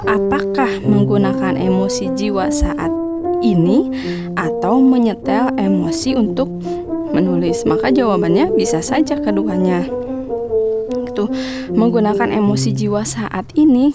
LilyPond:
\new Staff \with { instrumentName = "tuba" } { \time 4/4 \tempo 4 = 149 g2 c4 c'4 | b4 c'4 d'4 e'4 | f'4 c'4 f4 ais4~ | ais4 c'4 d'8 e'8 c'8 f8~ |
f8 f'8 e'8 d'8 c'8 ais8 a8 g8 | gis8 g8 a8 ais8 c'8 d'8 dis'8 d'8 | c'8 b8 c'8 ais8 a4 b4 | c'4 f4 g4 c4 | }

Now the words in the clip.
apakah menggunakan emosi jiwa saat ini atau menyetel emosi untuk menulis? Maka jawabannya bisa saja keduanya menggunakan emosi jiwa saat ini